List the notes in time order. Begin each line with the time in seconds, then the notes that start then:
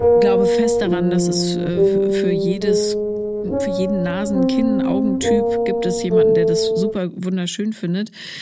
0.00 A#3
0.85 F3
1.75 G3
2.60 G#3
3.50 C#4
4.33 C4
5.23 A#3
6.09 A3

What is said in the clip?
glaube fest daran, dass es äh, für jedes, für jeden Nasen-, Kinn-, Augentyp gibt es jemanden, der das super wunderschön findet.